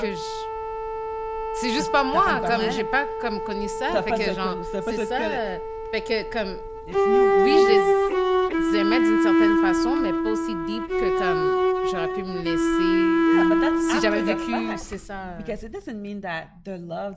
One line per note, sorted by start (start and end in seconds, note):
0.00 6.91 A4
6.93 8.11 G4
8.11 8.50 F#4
8.51 10.88 E4
10.88 12.43 F#4
12.43 14.80 E4